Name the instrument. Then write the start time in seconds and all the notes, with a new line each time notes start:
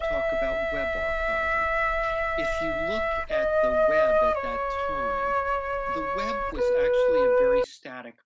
flute
0.00 E5
3.29 D#5
4.34 C#5
6.56 B4